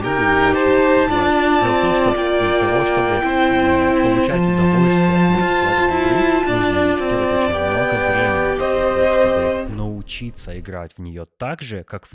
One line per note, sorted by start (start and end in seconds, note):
0.00 1.09 D#4
0.00 1.07 G4
0.00 0.54 A#4
0.00 0.54 G5
0.54 1.07 C5
0.54 2.15 A5
1.08 1.60 D4
1.08 3.21 F4
1.08 3.23 D5
1.60 2.14 C4
2.15 3.22 A#3
2.15 4.29 G5
3.21 4.30 C4
3.21 4.29 E4
3.21 6.45 C5
4.29 5.38 F3
4.29 7.51 F4
4.29 7.52 A5
5.40 5.89 F4
5.89 6.43 E4
6.45 6.99 D4
6.45 8.59 D5
6.99 7.51 C4
7.51 8.58 B3
7.51 9.65 G4
7.51 8.59 G5
8.59 9.67 C4
8.59 9.66 C5
8.59 9.66 D#5